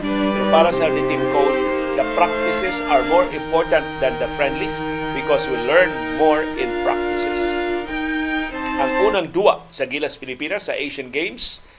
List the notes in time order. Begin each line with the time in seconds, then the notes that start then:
0.00 G3 D4 B4 D5
0.36 D#4
0.54 F4
0.66 C3 D#4 G4 C5
1.31 C4
1.68 A#3
1.99 A3 C5 F5
2.63 A#3 D4 A#4
3.31 D#3 D#4 G5
5.90 D#4
6.55 D4 F4 F5
7.84 D#4 G5
8.50 C4 C5 A5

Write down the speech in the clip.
Pero para sa ni Team Cone, the practices are more important than the friendlies because we learn more in practices. Ang unang duwa sa Gilas Pilipinas sa Asian Games